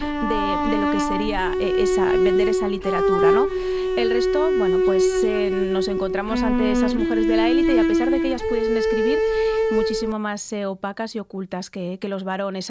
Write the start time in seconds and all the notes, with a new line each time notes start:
0.00 D4
1.39 F#4
2.82 G4
3.48 F#4
6.29 B3
6.98 E4
8.39 A4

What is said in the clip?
de, de lo que sería eh, esa, vender esa literatura, ¿no? El resto, bueno, pues eh, nos encontramos ante esas mujeres de la élite y a pesar de que ellas pudiesen escribir muchísimo más eh, opacas y ocultas que, que los varones.